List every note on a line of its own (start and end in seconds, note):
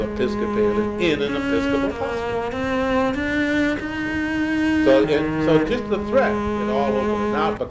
0.00 1.26 G#3
1.28 1.90 C#4
1.90 2.51 A#3
2.51 3.14 C4
3.14 3.77 D4
3.79 5.03 D#4
5.03 5.66 D#3
5.67 7.57 G#3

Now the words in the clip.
Episcopalian in an Episcopal hospital. So it, so just the threat, it all opened it out, but